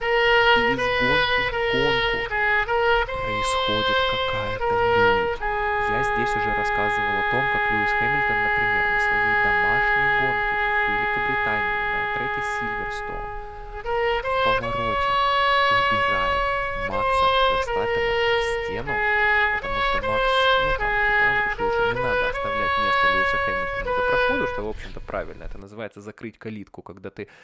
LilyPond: \new Staff \with { instrumentName = "oboe" } { \time 4/4 \tempo 4 = 78 ais'4 b'4 ais'4 gis'8 ais'8 | c''2 ais'4 gis'4~ | gis'1~ | gis'1~ |
gis'2 ais'8 c''8 cis''4~ | cis''2 c''4 ais'4~ | ais'8 gis'4 cis''8 c''4 gis'4 | ais'8 b'8 cis''2 b'4 | }